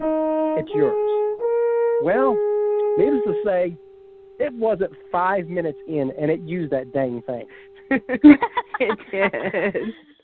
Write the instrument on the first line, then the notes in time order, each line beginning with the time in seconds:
horn
0.00 D#4
0.69 G#4
1.39 A#4
2.09 G#4
3.49 G4